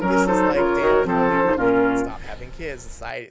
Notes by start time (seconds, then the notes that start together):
0.00 F#3 C#4 A#4
0.26 D#4 A4 C5
0.53 C#3 F4 A#4 C#5
0.79 D#3 F#4
1.04 F3 C4 A4 C5
1.30 C#4
1.44 D#4
1.56 A#2 C#4 F4 A#4